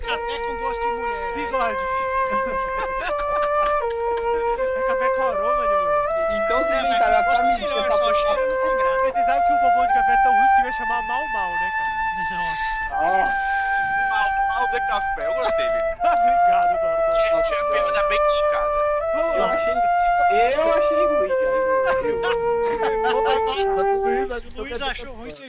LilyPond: \new Staff \with { instrumentName = "flute" } { \time 4/4 \tempo 4 = 79 ais'2 c''2 | d''4 ais'4 c''4 d''4 | e''4 f''4 d''4 c''4 | f''4 g''4 a''2~ |
a''4 g''2. | e''4 f''4 e''4 d''4~ | d''4 e''4 f''4 d''4 | c''4 ais'4 a'4 g'4 | }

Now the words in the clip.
café com gosto de mulher. né? Bigode. É café com aroma de mulher. Então se É, cara, a camiseta melhor, só cheiro não tem graça. Você sabe que o bombom de café é tão ruim que devia chamar mal mal, né, cara? Nossa. Nossa. mal, mal de café. Eu gostei, velho. Obrigado, Eduardo. Tinha, tinha a piada bem colocada. Vamos Eu lá. achei, eu achei ruim. Eu, eu. Vergonha. Nossa, o Luiz, Se o Luiz achou ruim, você